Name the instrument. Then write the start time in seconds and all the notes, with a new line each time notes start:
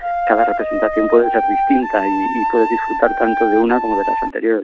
flute
0.00 F5
0.58 D#5
1.21 G5
1.81 A5
3.03 G5
3.68 A5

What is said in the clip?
cada representación puede ser distinta y, puedes disfrutar tanto de una como de las anteriores,